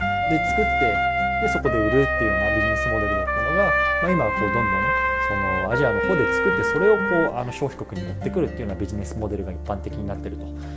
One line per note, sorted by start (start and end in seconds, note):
0.00 1.62 F5
1.64 3.26 D#5
3.26 4.07 D5
4.07 5.69 C5
5.71 7.33 A#4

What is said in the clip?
で作ってでそこで売るっていうようなビジネスモデルだったのが、まあ、今はこうどんどんそのアジアの方で作ってそれをこうあの消費国に持ってくるっていうようなビジネスモデルが一般的になってると